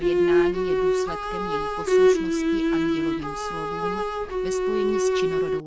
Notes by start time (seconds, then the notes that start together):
0.01 F4
0.53 F#4
1.06 G#4
1.87 F#4
2.13 E4
3.21 G#4
4.29 F#4